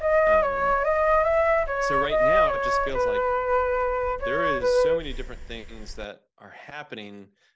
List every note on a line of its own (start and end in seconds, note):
0.00 0.42 D#5
0.42 0.84 C#5
0.84 1.23 D#5
1.23 1.65 E5
1.66 2.08 C#5
2.09 2.48 D#5
2.48 2.90 C#5
2.93 4.19 B4
4.20 4.60 C#5
4.60 5.02 B4